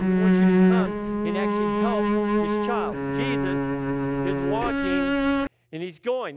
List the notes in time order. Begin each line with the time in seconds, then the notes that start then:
0.00 F#3
0.85 G#3
2.92 C#3
4.64 C#4